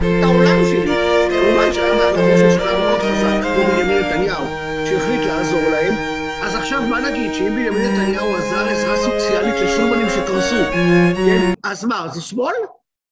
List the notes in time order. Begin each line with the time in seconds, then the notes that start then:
0.00 F3 F4 A4 C5
0.85 A#3 A#4 D5
1.29 A3 C5 D#5
1.71 A#3 A#4 D5
2.14 F3 A4 C5
2.57 A#3 A#4 D5
2.77 G#3
3.01 G3 D#4 D#5
3.41 G#3 C5 F5
3.82 A#3 D4
3.88 A#4
4.25 D#3 D#4 G5
6.86 D#4
7.70 G3 A#5
8.13 G#3 C5 G#5
8.99 G#4 D#5
9.41 C#4 C#5 F5
10.03 C4
10.29 A#3 C#4 F#5
10.50 D#4
10.71 F3 F4 G#5
11.14 F#3 F#4 A#5
11.37 F4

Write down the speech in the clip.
העולם שלי. אז כמובן שהיה מעליו ראש ממשלה מאוד חזק, כמו בנימין נתניהו, שהחליט לעזור להם, אז עכשיו מה נגיד, שאם בנימין נתניהו עזר עזרה סוציאלית לשולמנים שקרסו, כן, אז מה, אז הוא שמאל?